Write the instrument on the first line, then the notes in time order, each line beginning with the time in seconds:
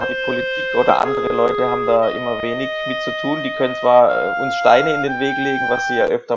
clarinet
0.00 C5
1.02 G#4
1.99 D#5
4.07 F5
5.06 G5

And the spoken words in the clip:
hat die Politik oder andere Leute haben da immer wenig mit zu tun. Die können zwar äh, uns Steine in den Weg legen, was sie ja öfter